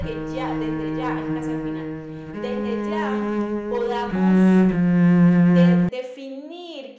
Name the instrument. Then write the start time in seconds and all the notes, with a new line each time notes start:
cello
0.01 D#3
2.33 G#3
4.12 F#3
4.72 F3